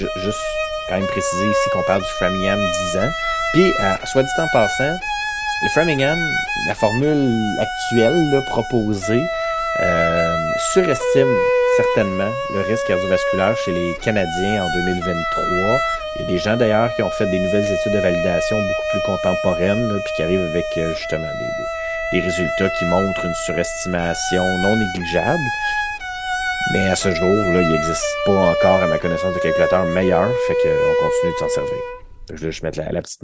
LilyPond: \new Staff \with { instrumentName = "violin" } { \time 4/4 \tempo 4 = 60 dis''4 cis''4 dis''4 e''4 | fis''4 gis''4 fis''8 gis''16 a''16 fis''4~ | fis''4 e''2 b'4 | cis''2 fis''4 e''4 |
dis''1~ | dis''4 e''2. | fis''4 gis''4 fis''4 e''4 | d''4 cis''4 b'2 | }